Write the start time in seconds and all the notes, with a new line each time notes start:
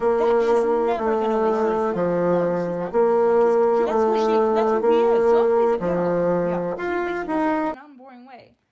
0.00 A#3
0.98 A3
1.94 F3
2.92 A#3
3.88 A3
4.81 A#3
5.79 F3
6.77 F4
7.27 D#4